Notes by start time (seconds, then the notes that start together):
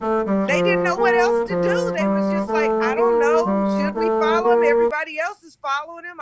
0.00 A3
0.25 G3
0.48 F3
0.95 A#3
1.49 F3
1.97 G3
2.46 A3
2.95 A#3
3.44 G3
3.94 A3
4.42 A#3